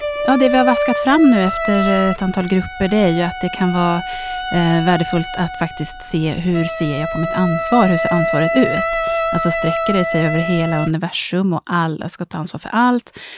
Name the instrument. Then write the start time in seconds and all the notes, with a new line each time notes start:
violin
0.00 D5
1.09 E5
2.19 F#5
6.53 E5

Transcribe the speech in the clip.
Ja, det vi har vaskat fram nu efter ett antal grupper, det är ju att det kan vara eh, värdefullt att faktiskt se hur ser jag på mitt ansvar? Hur ser ansvaret ut? Alltså sträcker det sig över hela universum och alla ska ta ansvar för allt?